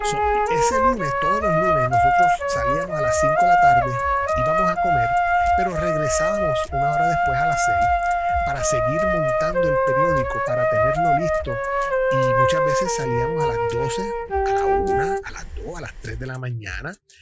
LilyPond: \new Staff \with { instrumentName = "flute" } { \time 4/4 \tempo 4 = 126 gis'4 ais'8 c''8 cis''4 dis''4 | f''4 cis''4 dis''4 f''4 | cis''4 dis''4 f''2 | dis''2 f''2~ |
f''2 dis''2 | c''4. cis''8 dis''4 f''8 dis''8 | cis''4 c''2 ais'4~ | ais'2 g'2 | }